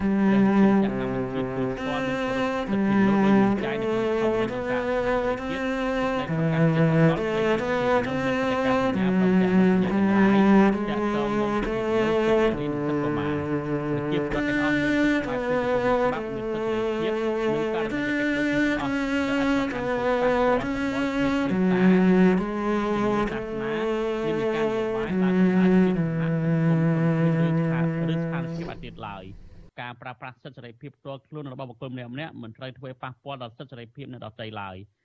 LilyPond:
\new Staff \with { instrumentName = "cello" } { \time 4/4 \tempo 4 = 67 g4 c4 c'4 g4 | a4 b4 c'4 e4 | a8 b8 c'4 fis4 g4 | gis4 a4 d2 |
d'4 b4 a2 | d'4 cis'4 b4 cis'4 | fis4 gis4 a2 | fis4 e2. | }